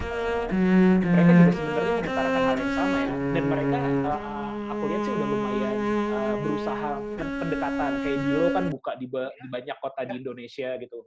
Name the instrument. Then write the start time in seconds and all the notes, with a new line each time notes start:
cello
0.00 A#3
0.51 F#3
1.04 F3
1.52 A#3
2.06 C4
2.57 C#4
3.08 C#3
4.10 G#3
7.20 C#4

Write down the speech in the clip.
Eh, mereka juga sebenarnya mengutarakan hal yang sama ya. Dan mereka eh, aku lihat sih udah lumayan eh, berusaha pendekatan. Kayak Dilo kan buka di, ba- di banyak kota di Indonesia gitu.